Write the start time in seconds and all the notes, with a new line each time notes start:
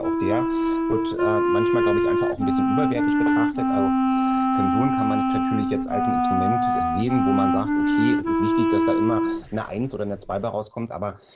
0.00 E4
1.16 F4
2.36 C4
2.93 D4
3.52 C4
5.87 B3
7.04 C4
7.63 D4
8.22 E4